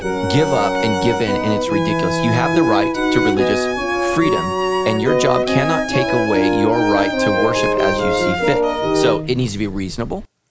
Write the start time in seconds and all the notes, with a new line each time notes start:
0.00 F#3 C#4 A#4 F#5
1.24 B3 D#4 B4
1.67 E3 E4 G#5
2.53 E4
2.94 D#4 F#4 F#5
3.36 B3 D#5 G#5
3.75 C#4 F4 C#5
4.20 F#3 F#4 A#5
5.02 B3 B4 D#5
5.44 C4 D#5 G#5
5.65 D#4
5.88 C#4 E4 C#5
6.06 B4
6.27 D4 F4 A#4
6.71 D#4 G5
6.94 D4
7.11 C4 C5
7.35 A#3
7.53 G#3 G#5
7.75 G3 G5
7.96 G#3 F5
8.17 F3
8.39 A#3 D4 A#4
8.62 D#5
8.79 D#3 G4